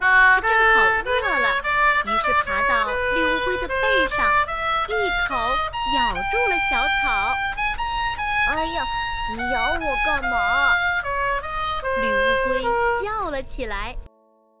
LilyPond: \new Staff \with { instrumentName = "oboe" } { \time 4/4 \tempo 4 = 147 fis'4 a'4. b'8 cis''4 | d''4 e''8 d''8 cis''4 b'4~ | b'4 c''4 d''4 e''4 | f''4 dis''4 ais''4 g''4~ |
g''2~ g''8 gis''8 ais''4 | gis''4 ais''2 fis''4 | gis''4 f''2 cis''4 | dis''4 c''2 ais'4 | }